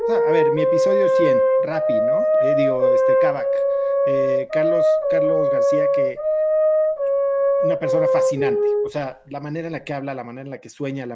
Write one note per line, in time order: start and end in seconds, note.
0.00 0.56 A#4
0.56 1.67 C5
1.70 2.79 D#5
2.79 3.34 C5
3.35 4.46 C#5
4.49 5.02 D#5
5.02 6.13 C#5
6.16 6.96 D#5
6.96 7.80 C#5
7.80 8.36 C5
8.36 8.91 G#4